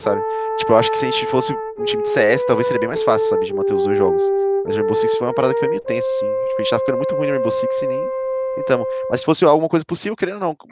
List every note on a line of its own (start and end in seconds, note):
0.02 1.77 A4
1.77 2.31 G#4
2.31 2.90 B4
2.92 3.48 A4
3.48 4.65 G4
4.65 5.23 A4
5.23 5.81 A#4
5.84 9.32 C5